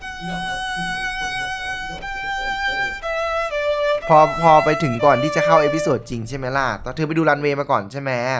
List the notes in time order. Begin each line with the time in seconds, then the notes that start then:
0.00 F#5
2.01 G5
3.02 E5
3.50 D5
4.01 E5
4.99 D5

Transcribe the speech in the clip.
อีดอกแล้วถึงมันคนก็อ๋ออีดอกน่าจะสปอนเซอร์ พอพอไปถึงก่อนที่จะเข้า episode จริงใช่ไหมล่ะตอนเธอไปดูรันเวย์มาก่อนใช่ไหม